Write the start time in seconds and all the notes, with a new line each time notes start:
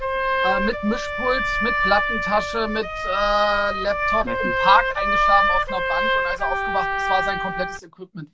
0.00 C5
0.72 D5
2.81 D#5
3.88 D5
4.26 C5
4.94 D5
5.67 C5
6.39 G4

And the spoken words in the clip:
äh, mit Mischpult, mit Plattentasche, mit äh, Laptop Merci. im Park eingeschlafen auf einer Bank und als er aufgewacht ist, war sein komplettes Equipment